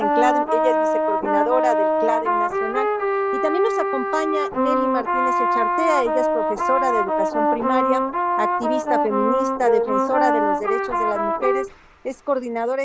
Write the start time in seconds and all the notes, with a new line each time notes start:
0.00 D4
0.46 D#4
1.24 D4
1.49 D#4
2.25 F4
2.51 G4
2.74 G#4
2.99 G4
4.53 C4
5.05 F4
6.05 D#4
6.58 F4
7.07 D#4
7.32 D4
7.61 C4
8.12 F4
8.62 D#4
8.85 D4
9.09 C4
9.63 A#3
9.85 C4
10.11 D4
10.64 G4
10.91 F4
11.15 E4
11.41 G4